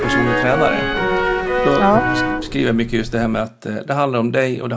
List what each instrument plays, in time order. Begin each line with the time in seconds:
0.00 double bass C#4, cello F4, oboe G#4 C#5
0.23 double bass B3, cello D#4
0.46 double bass A#3, cello C#4, oboe F#4 F#5
0.72 double bass G#3, oboe G#4
0.96 double bass F#3, cello F#4, oboe A#4
1.45 double bass B3, oboe B4 D#5
1.92 double bass B2, cello D#4, oboe F#4 B4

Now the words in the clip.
personlig tränare. Då ja. skriver jag mycket just det här med att eh, det handlar om dig och det